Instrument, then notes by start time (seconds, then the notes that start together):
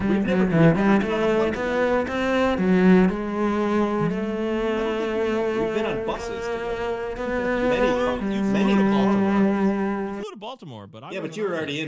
cello
0.00 G3
0.26 F#3
0.51 E3
0.75 G3
1.02 A3
1.55 B3
2.07 C4
2.58 F#3
3.09 G#3
4.10 A3
6.16 A#3
7.17 B3
8.19 G3